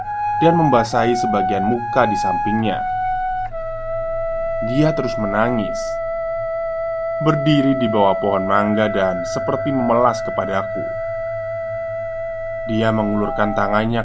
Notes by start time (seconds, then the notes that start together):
0.00 G#5
0.89 F#5
1.74 G#5
2.61 F#5
3.50 E5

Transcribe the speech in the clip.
dan membasahi sebagian muka di sampingnya. Dia terus menangis, berdiri di bawah pohon mangga dan seperti memelas kepadaku. Dia mengulurkan tangannya